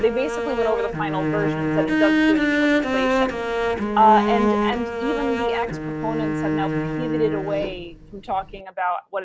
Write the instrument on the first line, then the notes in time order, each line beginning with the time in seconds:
cello
0.00 A#3
0.93 D#3
1.88 D#4
2.36 D4
2.83 C4
3.29 A#3
3.78 G#3
4.73 A#3
5.70 D#3